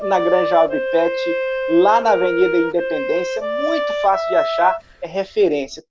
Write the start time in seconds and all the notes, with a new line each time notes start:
0.00 D5
0.68 C5
2.04 A#4
2.75 C5
3.40 D5
4.11 E5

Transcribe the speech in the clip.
na Granja Abre Pet, lá na Avenida Independência, muito fácil de achar, é referência.